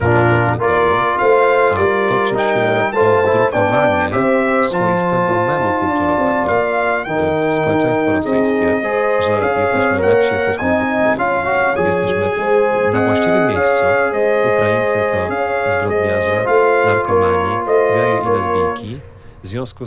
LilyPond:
<<
  \new Staff \with { instrumentName = "trumpet" } { \time 4/4 \tempo 4 = 102 ais'4 d''4 f''4 d''4 | g''4 a''4 g''4 e''4 | a''2. f''4 | g''2 dis''2 |
f''4 fis''4 gis''4 f''4 | gis''2 fis''4 f''4 | dis''2 f''4 dis''4 | f''4 cis''4 dis''4 cis''4 | }
  \new Staff \with { instrumentName = "horn" } { \time 4/4 f'4 ais'4 c''4 ais'4~ | ais'4 c''4 d''4 c''4~ | c''2 d''2 | ais'2 gis'4 c''4 |
cis''2 dis''4 cis''4~ | cis''4 c''4 dis''4 cis''4 | c''2 cis''4 c''4~ | c''4 ais'4 c''4 ais'4 | }
  \new Staff \with { instrumentName = "trombone" } { \time 4/4 d'4 f'2. | dis'4 f'8 e'8 d'4 g'4 | f'1 | dis'2. gis'4~ |
gis'4 ais'4 dis'4 f'8 fis'8 | gis'1~ | gis'1 | f'1 | }
  \new Staff \with { instrumentName = "tuba" } { \time 4/4 ais,4 ais4 a4 g4~ | g4 a4 b4 c'4 | f4 f'8 dis'8 d'8 c'8 ais4 | dis4 dis'4 c'4 gis4 |
cis'8 c'8 ais4 c'4 cis'4 | f8 fis8 gis4 c'4 cis'4 | gis2 cis'4 gis4 | a4 ais4 a4 ais4 | }
>>